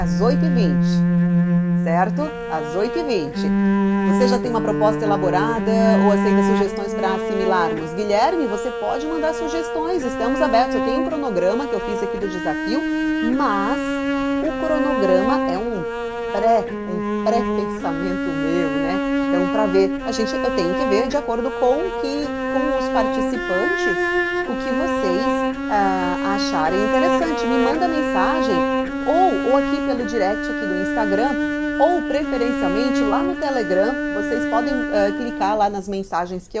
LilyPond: \new Staff \with { instrumentName = "cello" } { \time 4/4 \tempo 4 = 54 f2 ais4 g4 | d4 g4 a4 ais4~ | ais4 c'4 ais4 dis'4 | cis'4 c'4 ais4 gis4 |
cis'2 c'4 ais4 | c'4 f'4 c'4 cis'4 | c'8 ais8 c'4 cis'4 d'4~ | d'4 cis'4 d'2 | }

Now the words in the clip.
às 8h20, certo? Às 8h20. Você já tem uma proposta elaborada ou aceita sugestões para assimilarmos? Guilherme, você pode mandar sugestões, estamos abertos. Eu tenho um cronograma que eu fiz aqui do desafio, mas o cronograma é um pré, um pré-pensamento meu, né? Então, para ver, a gente, eu tenho que ver de acordo com que, com os participantes, o que vocês uh, acharem interessante. Me manda mensagem ou, ou aqui pelo direct aqui do Instagram ou preferencialmente lá no Telegram, vocês podem uh, clicar lá nas mensagens que